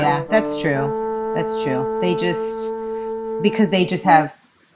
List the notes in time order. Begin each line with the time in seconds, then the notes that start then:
0.00 E3
0.27 D3
0.72 A3
4.02 D4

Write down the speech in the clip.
Yeah, that's true. That's true. They just because they just have